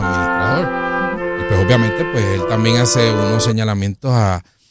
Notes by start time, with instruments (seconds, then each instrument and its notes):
0.00 bassoon F3, clarinet C4, oboe F4, flute A4
0.59 oboe G4, flute B4
1.16 clarinet F4, oboe A4, flute C5
2.34 bassoon E3, oboe B4, flute D5
2.92 bassoon D3